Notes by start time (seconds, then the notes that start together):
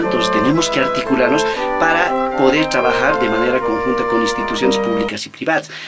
0.00 F#3 A3 C5 D5
0.51 G#3 E4 B4 E5
1.04 A3 A4 C5
1.53 B3 D4 G4 D5
2.04 C4 E5
2.30 D4 F5
2.54 D#4 C5 G5
2.80 A#3
3.06 A3 F4 F5
3.59 A#3 A#4 D5
4.37 G#3
4.60 G3 A#3 D#5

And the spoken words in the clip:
Entonces tenemos que articularnos para poder trabajar de manera conjunta con instituciones públicas y privadas.